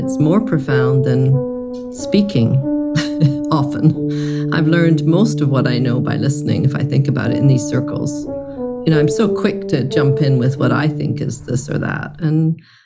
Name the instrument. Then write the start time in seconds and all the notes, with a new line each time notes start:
tuba
0.00 C4
0.67 A3
1.31 B3
1.98 C#4
2.61 D4
3.94 D3
7.24 D4
8.26 C#4
8.56 B3
8.91 A3
9.24 G3
9.89 A3
10.56 D3